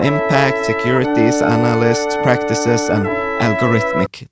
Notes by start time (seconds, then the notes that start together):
0.00 C#4 E4 A4 E5
1.00 D4 F#5
3.03 C#4 E4 E5
3.60 B4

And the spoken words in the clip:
impact, securities, analysts, practices, and algorithmic